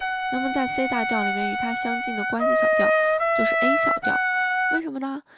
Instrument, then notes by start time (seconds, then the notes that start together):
trumpet
0.00 F#5
2.39 D#5
3.19 E5
4.01 F#5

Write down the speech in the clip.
那么在 C 大调里面，与它相近的关系小调 就是 A 小调。为什么呢？